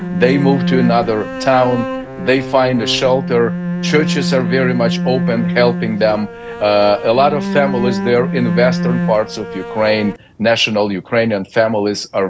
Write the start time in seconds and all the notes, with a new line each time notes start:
0.00 F3
1.05 C4
2.04 C3
3.03 F3
6.14 A#3
7.14 G3
8.13 F3
9.15 A#3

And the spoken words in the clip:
They move to another town. They find a shelter. Churches are very much open, helping them. Uh, a lot of families there in western parts of Ukraine, national Ukrainian families, are